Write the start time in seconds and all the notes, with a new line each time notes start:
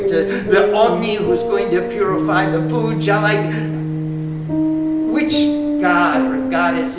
0.00 G3
0.45 G#3
0.86 F3
1.04 G#3
1.25 A#3
2.06 D#3
4.48 D#4
5.31 D4
6.12 C4